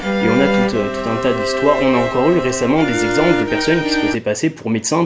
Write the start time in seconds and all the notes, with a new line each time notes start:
0.00 G3 G4 B4 F5
0.71 C4 C5 E5
2.75 D4 F4 A#4 F5
3.46 D#4 G5
3.82 D4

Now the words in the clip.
Et on a tout, euh, tout un tas d'histoires. On a encore eu récemment des exemples de personnes qui se faisaient passer pour médecins